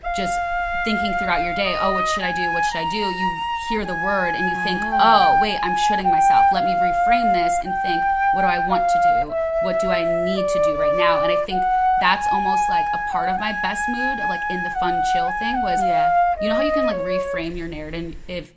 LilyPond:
\new Staff \with { instrumentName = "flute" } { \time 4/4 \tempo 4 = 110 f''2. dis''4 | gis''4 ais''2 gis''4~ | gis''4 g''4 gis''4 g''4 | f''2 g''2 |
f''4 e''2 d''4~ | d''4 fis''4 gis''2 | fis''8 gis''2~ gis''8 fis''4 | gis''8 fis''8 f''4 dis''4 cis''4 | }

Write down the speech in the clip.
just thinking throughout your day, oh, what should I do? What should I do? You hear the word and you think, oh, wait, I'm shoulding myself. Let me reframe this and think, what do I want to do? What do I need to do right now? And I think that's almost like a part of my best mood, like in the fun chill thing was Yeah. you know how you can like reframe your narrative if